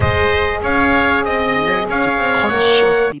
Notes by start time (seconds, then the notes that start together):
0.00 G#3 G#4 C5 D#5
0.61 C#4 C#5 F5
1.24 C4 D#5
1.88 C#4 C#5 F5
2.17 C4
2.48 A#3 A#4 F#5